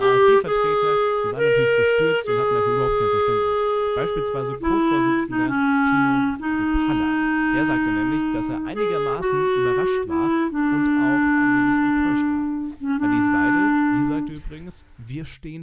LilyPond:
\new Staff \with { instrumentName = "clarinet" } { \time 4/4 \tempo 4 = 134 g'4 gis'2 ais'4~ | ais'4 gis'2.~ | gis'2~ gis'16 e'4. dis'16~ | dis'16 cis'2 dis'4.~ dis'16~ |
dis'2.~ dis'8 gis'8~ | gis'8 fis'2 e'4 d'8~ | d'1~ | d'8 cis'8 d'2. | }